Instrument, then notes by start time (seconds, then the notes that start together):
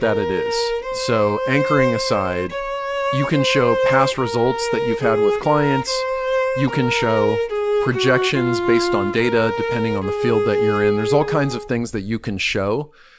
violin
0.00 A#4
0.82 C5
2.50 C#5
3.31 C5
4.17 A#4
5.00 G#4
5.43 A#4
5.86 C5
6.67 A#4
7.49 G#4
7.94 F#4
8.33 F4
9.18 A#4
10.01 G#4